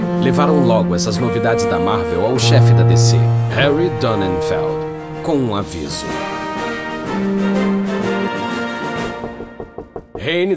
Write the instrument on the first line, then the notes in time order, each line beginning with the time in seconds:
double bass
0.00 F3
1.19 A#3
2.39 A#2
3.58 D#3
5.90 D#4
7.10 G3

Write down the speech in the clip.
levaram logo essas novidades da Marvel ao chefe da DC, Harry Donenfeld, com um aviso. Haney